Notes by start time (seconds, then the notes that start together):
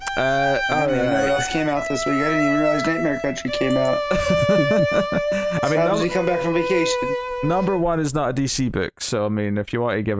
0.00 G5
0.89 F#5
1.75 E5
3.47 D5
6.08 B4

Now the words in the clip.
Uh, I don't even know what right. else came out this week. I didn't even realize Nightmare Country came out. I mean, How did num- he come back from vacation? number one is not a DC book, so I mean, if you want to give